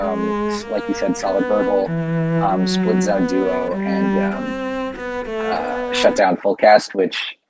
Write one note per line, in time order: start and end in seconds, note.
0.00 0.60 G#3
0.60 1.22 A#3
1.24 1.86 B3
1.87 2.49 E3
2.49 3.09 F#3
3.09 3.71 B3
3.71 4.32 G3
4.32 4.94 C4
4.95 5.25 B3
5.25 5.56 A3
5.56 6.18 B3